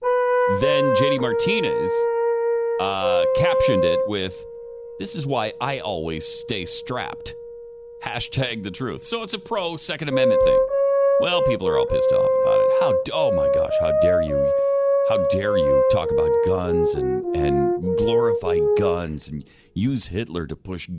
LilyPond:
\new Staff \with { instrumentName = "horn" } { \time 4/4 \tempo 4 = 101 b'4 c''4 ais'2~ | ais'4 c''2 ais'4~ | ais'1~ | ais'1~ |
ais'4 c''4 cis''4 c''8 ais'8 | c''2 cis''4 dis''4 | cis''2 c''4 ais'4 | gis'8 fis'8 f'4 ais'4 gis'4 | }